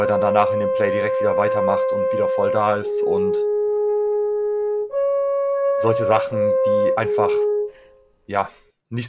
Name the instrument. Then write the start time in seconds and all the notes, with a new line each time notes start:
horn
0.00 C5
2.80 G#4
4.90 C#5
6.30 C5
7.00 G#4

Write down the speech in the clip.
er dann danach in dem Play direkt wieder weitermacht und wieder voll da ist und solche Sachen, die einfach ja nicht